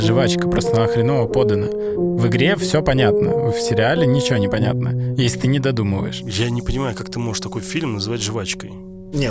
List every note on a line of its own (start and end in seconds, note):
0.00 0.63 F3
0.63 1.28 A#3
1.30 1.95 G#3
1.96 2.59 F3
2.59 2.92 F#3
2.96 3.25 G#3
3.25 3.91 A#3
3.94 4.57 B3
4.57 5.21 B2
5.21 9.28 F#3